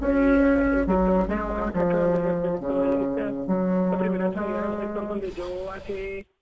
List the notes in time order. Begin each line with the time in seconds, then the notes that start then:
0.00 C#4
0.86 F#3
1.27 G#3
1.74 F3
2.60 C#3
3.47 F#3
4.34 G#3